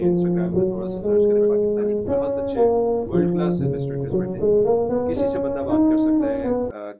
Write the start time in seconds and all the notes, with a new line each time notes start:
0.00 F3
0.54 F#3
1.03 G#3
2.07 C#4
2.56 A#3
3.12 F3
3.59 C#3
4.11 F#3
4.40 G#3
4.64 A#3
4.89 B3
5.16 C#4
5.69 D#4
6.19 C#4
6.44 B3